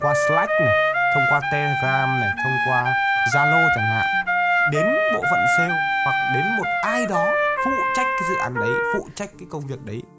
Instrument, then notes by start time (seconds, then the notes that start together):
trumpet
0.00 D5
0.46 D#5
0.93 F5
1.41 G5
2.36 G#5
2.84 G5
3.31 F5
3.77 G5
4.26 F5
4.73 D#5
5.22 F5
5.68 G5
6.62 F5
6.84 D#5
7.12 D5
7.56 C5
8.55 A#4